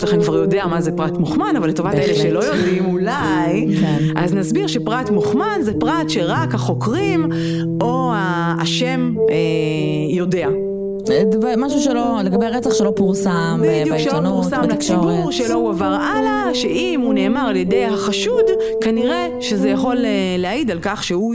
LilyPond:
\new Staff \with { instrumentName = "tuba" } { \time 4/4 \tempo 4 = 95 gis8 g8 f4 dis4 gis4 | f4 dis2. | gis4 dis4 b,4 e4~ | e2~ e8 a4 fis8~ |
fis8 g4 a4 d'8 c'8 ais8 | a8 g4 a8 ais8 c'8 d'8 e'8 | f'8 e'8 d'8 c'8 b4 c'4 | g4 a4 b4 c'4 | }